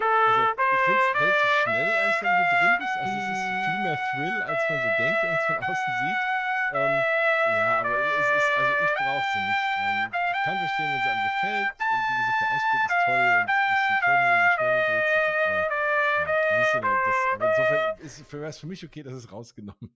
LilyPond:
\new Staff \with { instrumentName = "trumpet" } { \time 4/4 \tempo 4 = 107 a'4 c''4 d''4 e''4 | f''4 fis''2. | e''2 fis''2 | e''2 d''2 |
g''2 f''8 g''4.~ | g''4 a''2 f''4 | g''4 f''4 dis''2 | d''4 dis''4 c''4 dis''4 | }